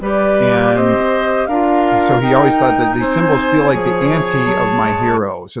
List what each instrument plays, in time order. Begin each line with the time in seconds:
0.00 bassoon G3, clarinet G4, oboe B4, flute D5
0.74 bassoon C4, oboe C5, flute D#5
1.46 bassoon D4, clarinet F4, oboe A#4, flute F5
2.21 bassoon D#4, clarinet D#4, flute G5
2.97 bassoon C4, oboe C5, flute G#5
3.71 bassoon F3, clarinet G#4, oboe C#5
4.44 bassoon F#3, flute A5
4.80 bassoon G#3